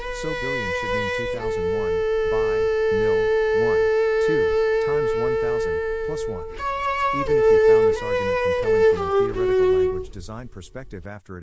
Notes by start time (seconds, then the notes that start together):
0.00 B4
1.39 A4
6.58 C#5
7.27 A4
7.95 B4
8.63 A4
8.96 G4
9.34 F#4